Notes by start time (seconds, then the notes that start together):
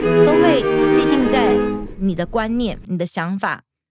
0.00 E3 B3 G#4
0.31 C#3 E4
0.59 D#3 A#3 D#4 G4
0.91 B3
1.07 C#4
1.20 G#2 B3 G#4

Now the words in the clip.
都会既定在你的观念、你的想法，